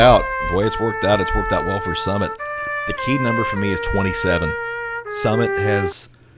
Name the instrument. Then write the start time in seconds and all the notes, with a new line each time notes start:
trumpet
0.00 C5
0.61 A4
2.39 D5
2.97 C5
3.55 A#4
5.05 G#4
5.32 G4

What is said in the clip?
out, the way it's worked out, it's worked out well for Summit. The key number for me is 27. Summit has